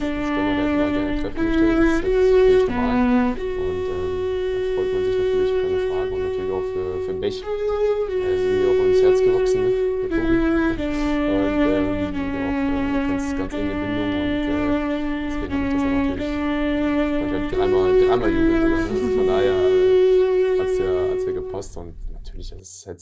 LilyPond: \new Staff \with { instrumentName = "viola" } { \time 4/4 \tempo 4 = 89 d'2 e'4 fis'4 | b4 fis'2.~ | fis'2. gis'4 | fis'2. e'4 |
d'2 cis'2 | d'2. cis'4 | d'2 fis'4 e'4 | fis'1 | }